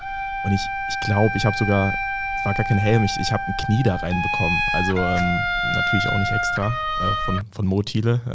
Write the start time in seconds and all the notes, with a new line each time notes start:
0.00 G5
4.10 G#5
4.95 F5
6.61 D#5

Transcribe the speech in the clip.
und ich ich, glaube, ich habe sogar, es war gar kein Helm, ich, ich habe ein Knie da reinbekommen. Also ähm, natürlich auch nicht extra äh, von, von Mo Thiele.